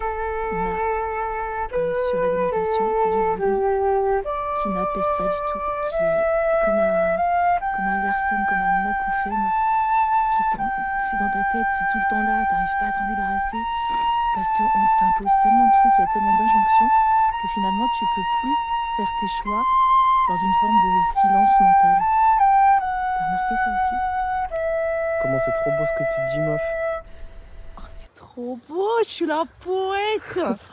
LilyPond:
\new Staff \with { instrumentName = "flute" } { \time 4/4 \tempo 4 = 71 a'2 b'4 a'4 | g'4 d''2 e''4~ | e''8 f''8 g''2 a''4~ | a''8 g''2.~ g''8 |
ais''4 a''4 g''4 a''4~ | a''8 ais''2~ ais''8 c'''4 | ais''4 g''4 a''8 g''8 fis''4~ | fis''4 e''2. | }